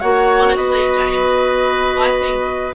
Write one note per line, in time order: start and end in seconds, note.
0.00 0.56 A#3
0.00 2.73 F#4
0.00 0.55 C#5
0.00 0.55 F#5
0.55 2.73 B3
0.55 2.73 B4
0.55 2.73 D#5